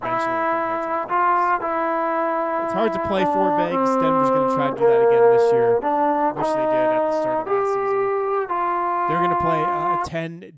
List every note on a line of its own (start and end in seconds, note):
0.02 1.08 E4
1.08 1.60 F4
1.60 3.17 E4
3.17 3.70 D4
3.70 4.76 C4
4.76 5.81 A#3
5.81 6.34 D4
6.40 7.46 D#4
7.46 8.48 G4
8.48 10.08 F4